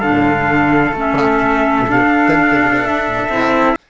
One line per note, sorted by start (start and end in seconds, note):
0.00 0.92 D3
0.00 0.95 D4
0.00 3.75 A4
0.00 0.95 F5
0.92 1.86 A3
0.92 1.87 C#4
1.00 1.91 E5
1.87 3.28 D4
1.87 2.85 F5
2.85 3.76 E5
3.29 3.75 C4
3.29 3.76 E4